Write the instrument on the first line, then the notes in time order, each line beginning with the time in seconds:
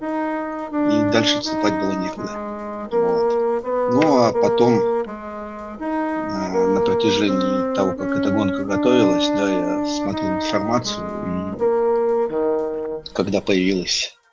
bassoon
0.00 D#4
0.71 D4
1.44 D#4
2.16 G#3
2.90 A#3
3.62 B3
4.32 A#3
5.06 G#3
5.79 D#4
6.52 A#3
7.25 C4
7.96 C#4
8.66 D4
10.10 D#4
10.84 G#3
11.58 A#3
12.29 D#3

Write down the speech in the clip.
и дальше отступать было некуда. Вот. Ну, а потом э, на протяжении того, как эта гонка готовилась, да, я смотрел информацию, и когда появилась